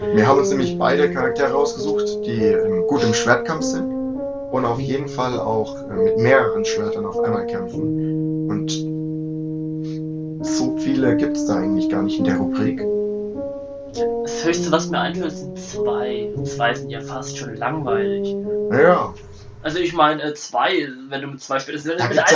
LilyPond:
\new Staff \with { instrumentName = "tuba" } { \time 4/4 \tempo 4 = 101 gis8 g8 f4 ais4 gis4 | a4 ais4 c'4 cis'4 | cis4 cis'4 a2 | ais4 dis2.~ |
dis4. dis'4 d'4 dis'8~ | dis'8 c'4 gis4 cis'4 ais8~ | ais8 f4 fis4 gis4 cis8~ | cis2 g4 gis4 | }